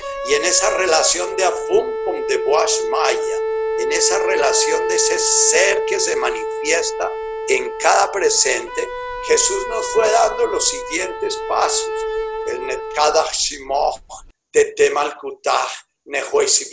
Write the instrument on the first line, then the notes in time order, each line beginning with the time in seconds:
violin
0.00 C#5
1.16 A4
8.66 B4
10.98 A4